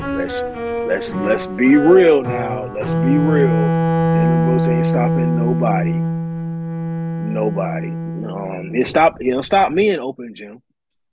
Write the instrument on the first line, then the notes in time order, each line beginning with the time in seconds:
double bass
0.00 C#4
0.26 B3
0.54 A#3
1.12 F#3
1.71 B3
2.25 B2
2.83 E3